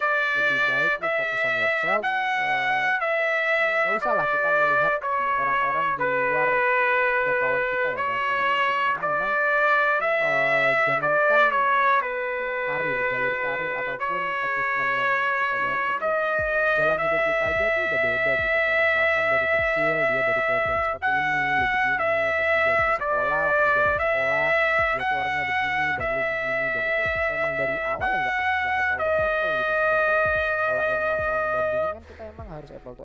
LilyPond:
\new Staff \with { instrumentName = "trumpet" } { \time 4/4 \tempo 4 = 60 d''4 e''4 fis''4 e''4 | d''4 cis''4 b'2 | cis''4 d''4 e''4 d''8 cis''8 | b'2 cis''2 |
dis''4 e''2.~ | e''4 fis''4 e''4 d''4 | e''4 fis''4 e''2 | fis''4 dis''2. | }